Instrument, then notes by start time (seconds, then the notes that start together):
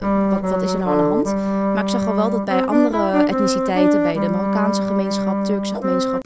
bassoon
0.01 G3
0.41 F#3
0.84 D3
1.24 G3
2.48 C4
2.70 D4
2.91 E4
3.12 D4
3.30 C4
3.74 D4
4.14 G3
5.80 C4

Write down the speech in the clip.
wat, wat is er nou aan de hand? Maar ik zag al wel dat bij andere etniciteiten, bij de Marokkaanse gemeenschap, Turkse gemeenschap,